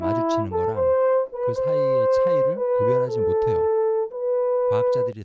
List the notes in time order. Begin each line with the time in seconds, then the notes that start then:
0.00 E4
0.51 A4
0.75 C5
1.32 B4
1.55 C5
2.56 B4
3.07 A4
4.10 B4